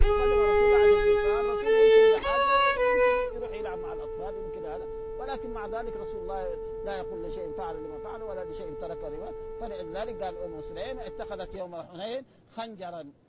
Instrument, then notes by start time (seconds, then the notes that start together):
violin
0.02 G#4
1.63 A4
2.22 C#5
2.76 B4
3.29 A4